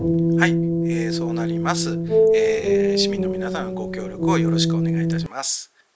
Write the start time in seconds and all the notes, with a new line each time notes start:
0.00 E3
2.08 A3
2.64 G3
3.15 F#3
4.18 E3